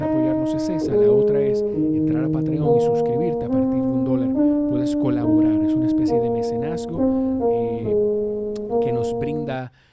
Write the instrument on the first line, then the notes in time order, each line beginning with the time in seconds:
tuba
0.00 D#4
0.88 G#3
1.73 D#3
2.63 A#3
3.49 C4
4.34 D4
5.23 D#4
6.08 A#3
6.97 C4
7.40 A#3
7.84 G#3
8.70 A#3